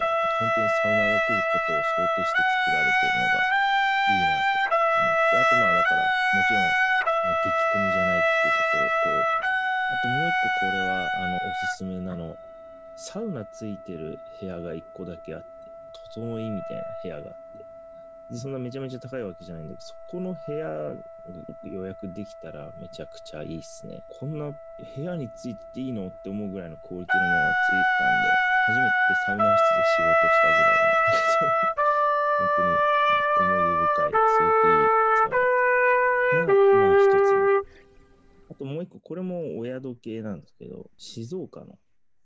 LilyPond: \new Staff \with { instrumentName = "trumpet" } { \time 4/4 \tempo 4 = 51 e''2 fis''4 g''4 | e''4 fis''4 e''2 | fis''2 e''2~ | e''1~ |
e''1~ | e''2. fis''4~ | fis''4 e''2 d''4~ | d''4 a'4 b'4 g'4 | }